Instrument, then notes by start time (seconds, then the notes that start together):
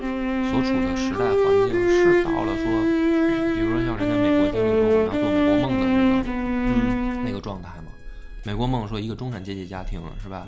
viola
0.00 C4
1.13 G4
1.71 F4
2.25 E4
3.98 D4
4.53 A3
5.12 D4
5.68 C4
6.25 B3